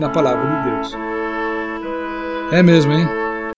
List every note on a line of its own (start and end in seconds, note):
0.00 0.88 A2
0.00 0.90 C#4
0.00 0.89 E4
0.00 0.88 A4
0.90 1.79 A3
0.90 3.53 E4
0.90 1.79 A4
0.90 1.78 C#5
1.80 2.68 G#3
1.80 2.69 B4
1.80 2.68 B4
2.68 3.53 A3
2.68 3.53 A4
2.68 3.53 C#5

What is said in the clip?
na Palavra de Deus. É mesmo, hein?